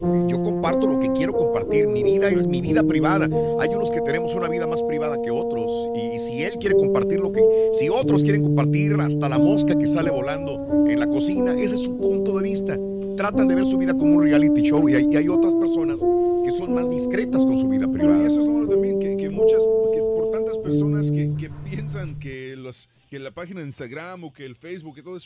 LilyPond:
\new Staff \with { instrumentName = "tuba" } { \time 4/4 \tempo 4 = 90 f4 c'4 ais8 gis8 g8 f8 | dis4 ais2.~ | ais2 g4 a4 | d2 d'4 cis'4 |
d'4 b4 g2 | c'4 d'2 e'4 | f'4 b4 c'4 d'4 | g4 a2 d4 | }